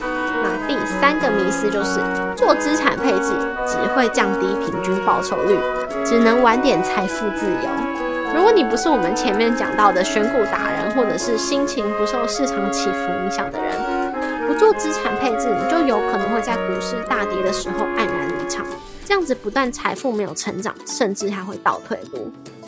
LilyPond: <<
  \new Staff \with { instrumentName = "flute" } { \time 4/4 \tempo 4 = 102 b'2. ais'4 | b'4 cis''4 dis''4 cis''4~ | cis''4 dis''4 e''4 fis''4 | gis''2 fis''2 |
gis''4 e''4 dis''4 cis''4 | dis''4 f''2 fis''4 | gis''4. fis''8 f''4 fis''8 f''8 | dis''2 cis''2 | }
  \new Staff \with { instrumentName = "oboe" } { \time 4/4 fis'4 gis'2 fis'4 | gis'4 fis'2. | ais'4 b'4 cis''4 b'4~ | b'4 cis''2 b'8 a'8 |
gis'1 | c''4 cis''2 ais'4 | gis'8 ais'8 c''4 cis''2~ | cis''4 c''4 gis'2 | }
  \new Staff \with { instrumentName = "clarinet" } { \time 4/4 dis'2 cis'2 | dis'4 cis'4 b4 cis'4 | fis'2 gis'4 fis'4 | e'2. dis'4~ |
dis'4. cis'4 c'8 f'4 | gis'2. fis'8 f'8 | dis'4 gis'2 fis'8 gis'8 | ais'4 gis'8 fis'8 f'2 | }
  \new Staff \with { instrumentName = "bassoon" } { \time 4/4 b8 ais8 gis8 fis8 f4 fis4 | gis4 ais4 b4 ais4 | fis4 b4 cis'4 dis'4 | e'8 dis'8 cis'8 b8 a4 b4 |
c'4 cis'4 gis4 cis4 | gis4 cis'2 dis'8 cis'8 | c'8 ais8 gis4 cis'8 c'8 ais8 gis8 | fis4 gis4 cis2 | }
>>